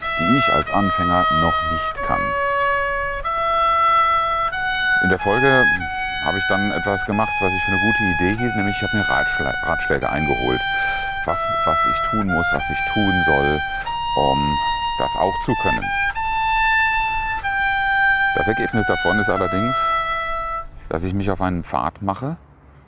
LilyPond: \new Staff \with { instrumentName = "oboe" } { \time 4/4 \tempo 4 = 93 e''4 dis''2 cis''4~ | cis''4 e''2 fis''4 | gis''4 fis''2 gis''4~ | gis''4 fis''2~ fis''8 g''8~ |
g''4. e''4. f''8 g''8~ | g''4. ais''2~ ais''8 | a''8 g''8 a''2 g''4~ | g''4 fis''4 e''2 | }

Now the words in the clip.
die ich als Anfänger noch nicht kann. In der Folge habe ich dann etwas gemacht, was ich für eine gute Idee hielt, nämlich ich habe mir Ratschlä Ratschläge eingeholt, was, was ich tun muss, was ich tun soll, um das auch zu können. Das Ergebnis davon ist allerdings, dass ich mich auf einen Pfad mache,